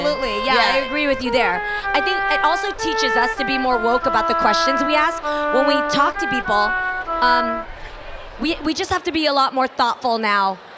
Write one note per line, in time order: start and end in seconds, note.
0.00 1.22 C5
1.24 1.53 A#4
1.53 1.82 G#4
1.82 2.74 G4
2.78 3.36 A4
3.36 3.66 G4
3.70 4.00 F4
4.00 5.22 E4
5.22 6.13 D4
6.14 6.43 G4
6.43 7.05 F#4
7.05 7.66 E4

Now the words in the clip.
Absolutely. Yeah, I agree with you there. I think it also teaches us to be more woke about the questions we ask. When we talk to people, um, we, we just have to be a lot more thoughtful now